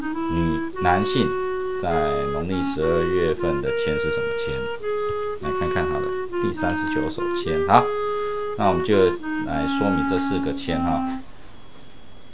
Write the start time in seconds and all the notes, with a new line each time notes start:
0.00 D#4
0.13 E4
0.72 F#4
1.86 G#4
2.47 C#4
2.79 F#4
3.35 F4
3.63 A#4
4.80 G#4
5.40 F#4
6.29 F4
6.53 D#4
7.15 F4
7.43 G4
7.70 G#4
8.59 F#4
8.88 F4
9.18 D#4
9.47 C#4
10.63 C4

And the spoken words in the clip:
女男性。在农历十二月份的签是什么签？来看看好了，第三十九手签。好，那我们就来说明这四个签哈。